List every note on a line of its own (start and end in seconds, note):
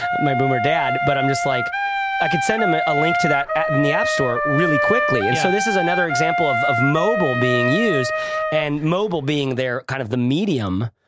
0.00 1.72 F5
1.72 2.57 G5
2.57 3.44 F5
3.48 4.34 D#5
4.34 5.20 D5
5.20 6.07 G5
6.09 6.94 F5
6.94 8.68 D#5